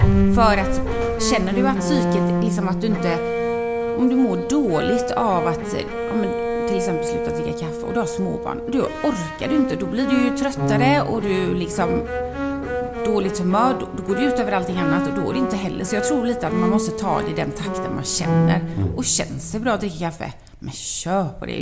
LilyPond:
\new Staff \with { instrumentName = "double bass" } { \time 4/4 \tempo 4 = 102 g4 c'8 ais8 a8 g8 f4~ | f4 ais2. | b4 ais8 gis8 ais2~ | ais2. dis'4 |
c'4 cis'4 cis4 gis4 | ais8 b8 cis'8 b8 ais8 gis8 fis4 | b4 cis'4 fis4 b4 | a4 gis4 fis4 e4 | }